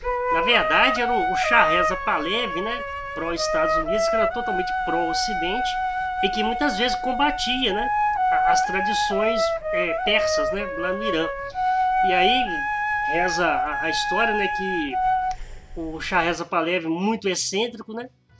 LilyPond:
\new Staff \with { instrumentName = "flute" } { \time 4/4 \tempo 4 = 125 b'4 dis''4 fis''4 dis''4 | cis''2. dis''4 | e''4 fis''2.~ | fis''1 |
gis''4 fis''4 gis''4 e''4 | dis''8 e''16 fis''16 dis''4 cis''2 | fis''2 gis''2 | fis''8 gis''2~ gis''8 fis''4 | }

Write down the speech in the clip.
Na verdade, era o, o Shah Reza Pahlavi, né, pró-Estados Unidos, que era totalmente pró-Ocidente e que muitas vezes combatia, né, as tradições é, persas, né, lá no Irã. E aí reza a, a história, né, que o Shah Reza Pahlavi muito excêntrico, né?